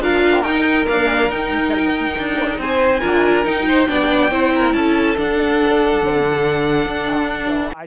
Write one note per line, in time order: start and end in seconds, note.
0.00 0.43 D4
0.00 0.43 F4
0.00 2.59 A#4
0.00 0.43 F5
0.43 0.86 D#4
0.43 0.85 D#4
0.43 0.85 G5
0.85 1.28 A#3
0.85 1.29 D4
0.85 1.31 F5
1.29 2.15 D#4
1.29 3.01 D#4
1.29 2.59 G5
2.18 2.57 D4
2.57 3.00 C4
2.57 3.00 C5
2.57 3.45 G#5
3.00 3.45 D4
3.00 3.43 F4
3.00 3.64 A#4
3.44 3.87 D#4
3.44 3.88 D#4
3.44 4.73 G5
3.67 3.89 C5
3.87 4.31 B3
3.87 4.29 D4
3.87 4.31 D5
4.30 4.73 C4
4.30 5.16 E4
4.30 4.52 C5
4.55 4.75 A#4
4.73 5.16 C#4
4.73 7.73 A4
4.73 5.16 A5
5.17 7.73 D4
5.17 6.02 D4
5.17 7.73 F#5
6.02 6.85 D3
6.85 7.71 D4